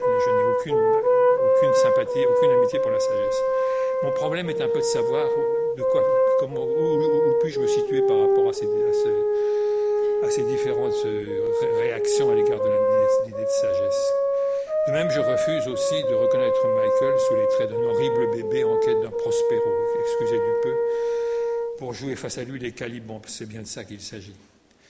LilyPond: \new Staff \with { instrumentName = "horn" } { \time 4/4 \tempo 4 = 88 b'4 a'8 b'8 c''4 b'4 | c''2~ c''8 ais'4.~ | ais'8 c''4 ais'4. gis'8 g'8~ | g'8 gis'2.~ gis'8~ |
gis'8 ais'4 gis'4 c''4 cis''8~ | cis''4. dis''4. cis''8 c''8~ | c''2 ais'4 a'4 | ais'1 | }